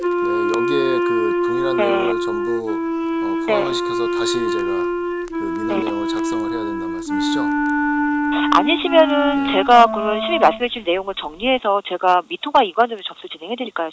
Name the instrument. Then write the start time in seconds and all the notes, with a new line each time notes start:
clarinet
0.00 F4
2.64 E4
3.51 F4
5.29 E4
7.06 D4
8.82 C#4
9.71 A3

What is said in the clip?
네, 여기에 그 동일한 네. 내용을 전부 어, 포함을 네. 시켜서 다시 제가 그 민원 네. 내용을 작성을 해야 된다는 말씀이시죠? 아니시면은 네. 제가 그러면 시민 말씀해 주신 내용을 정리해서 제가 미통과 이관으로 접수 진행해 드릴까요?